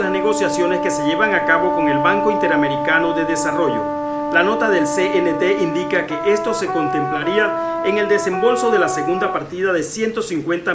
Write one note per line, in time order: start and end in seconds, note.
0.00 6.09 D4
6.09 6.65 E4
6.66 7.21 F#4
7.21 8.31 E4
8.31 9.42 F#4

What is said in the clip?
las negociaciones que se llevan a cabo con el Banco Interamericano de Desarrollo. La nota del CNT indica que esto se contemplaría en el desembolso de la segunda partida de 150